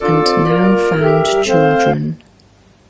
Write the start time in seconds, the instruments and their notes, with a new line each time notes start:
0.00 tuba D4, saxophone F4, clarinet A4, flute D5
0.23 tuba C4
0.47 tuba A#3, clarinet A#4
0.97 tuba A3, saxophone G4, flute E5
1.24 tuba G3
1.45 tuba A3, saxophone C4, clarinet C5, flute F5